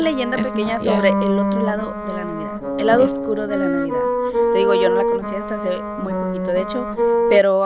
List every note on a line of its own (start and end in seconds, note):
0.00 0.86 G#3
0.86 1.73 G3
1.76 2.60 G#3
2.60 3.46 C#3
3.46 3.88 C#4
3.88 4.31 B3
4.32 5.19 A#3
5.21 6.08 G#3
6.08 6.51 F#3
6.54 6.95 G#3
6.95 7.39 A#3